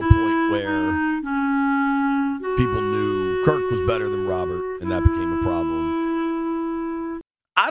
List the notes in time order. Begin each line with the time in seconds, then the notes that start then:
0.00 E4
0.62 D#4
1.22 C#4
2.40 F#4
4.82 E4